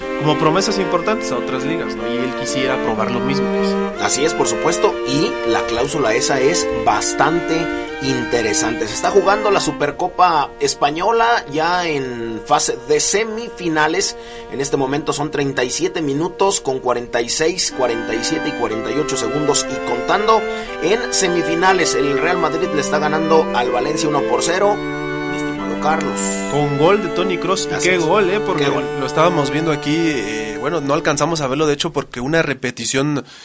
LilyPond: <<
  \new Staff \with { instrumentName = "violin" } { \time 4/4 \tempo 4 = 61 c''2 d''4 dis''4 | f''8 dis''8 d''4 c''4 f''4 | g''4 a''4 ais''2~ | ais''1~ |
ais''2 g''4 e''4 | f''4 g''4 e''4 d''4 | c''4 fis''4 e''2 | fis''1 | }
  \new Staff \with { instrumentName = "violin" } { \time 4/4 g'4 f'2 ais'4 | c''4 ais'4 a'4 ais'4~ | ais'4 c''4 d''2~ | d''1~ |
d''2. c''4~ | c''4 d''4. c''4 b'8~ | b'8 a'16 g'16 fis'4 b'4 a'4~ | a'1 | }
  \new Staff \with { instrumentName = "viola" } { \time 4/4 dis'8 d'8 c'4 ais8 d'8 g'4 | f'2 dis'4 f'4 | dis'2 f'2~ | f'1~ |
f'2 d'4 g'4 | a'4 g'2~ g'8. f'16 | e'4 d'2 cis'4 | d'1 | }
  \new Staff \with { instrumentName = "cello" } { \time 4/4 c'8 ais8 a4 ais8 a8 g4 | a4 ais4 c'4 d'4 | dis'4 c'4 ais2~ | ais1~ |
ais2 b4 c'4~ | c'8 a8 b4 c'4 g4 | a4 d4 g4 a4 | d1 | }
>>